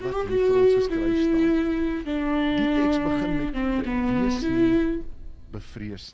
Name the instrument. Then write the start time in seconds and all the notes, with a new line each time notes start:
viola
0.00 F#4
0.12 G4
0.28 F#4
0.89 E4
2.04 D4
3.53 C4
3.85 B3
4.42 E4